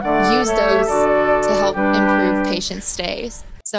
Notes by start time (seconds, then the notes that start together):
0.00 D3 A3 D5 F#5
0.26 A4
0.44 A3 C#5 E5
0.67 G4
0.85 D3 F#4 A4 D5
1.73 G3 D4 G4 B4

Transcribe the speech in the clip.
use those to help improve patient stays. So